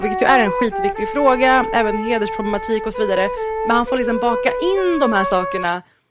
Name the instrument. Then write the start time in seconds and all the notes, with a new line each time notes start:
flute
0.00 F#4
0.44 B4
0.70 G4
0.94 A4
2.93 B4
3.36 A4
3.85 B4
4.75 C#5